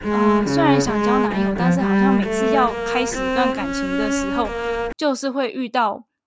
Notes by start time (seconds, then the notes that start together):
0.03 G#3
0.45 C#3
0.86 G#3
1.33 G3
1.59 F3
1.78 G3
2.24 A3
2.68 A#3
3.14 C4
3.56 C#4
4.45 A#3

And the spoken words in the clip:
呃，虽然想交男友，但是好像每次要开始一段感情的时候，就是会遇到